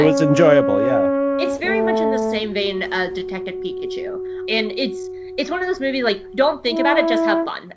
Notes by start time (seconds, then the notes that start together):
0.00 C#4
1.64 A3
2.43 F#4
6.67 E4